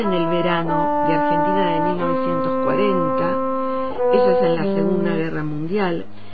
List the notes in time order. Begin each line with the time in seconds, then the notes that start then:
0.00 E4
0.67 D4
1.99 C4
3.95 B3
4.57 G3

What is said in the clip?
en el verano de Argentina de 1940, esa es en la Segunda Guerra Mundial.